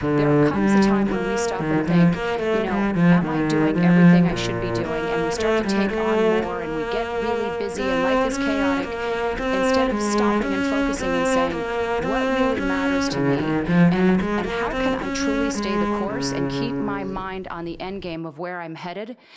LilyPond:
\new Staff \with { instrumentName = "cello" } { \time 4/4 \tempo 4 = 112 d4 g4 ais4 dis8 f8 | ais8 a8 g8 f8 dis4 f4 | ais,4 ais4 a8 g8 a4 | ais2~ ais8 c'4 cis'8~ |
cis'8 ais4 c'4 gis4 cis'8~ | cis'8 c'4 ais4 c'4 cis'8~ | cis'8 cis8 dis8 f8 fis8 gis8 ais8 c'8 | cis'4 gis4 cis2 | }